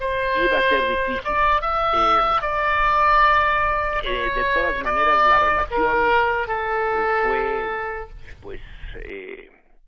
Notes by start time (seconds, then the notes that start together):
0.00 C5
1.24 D5
1.61 E5
2.41 D5
4.04 C#5
4.84 D5
5.70 A#4
6.47 A4